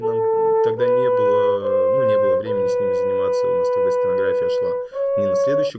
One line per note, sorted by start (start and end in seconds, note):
0.00 0.77 A4
0.77 1.59 B4
1.62 2.44 C5
2.45 4.91 B4
4.91 5.70 C#5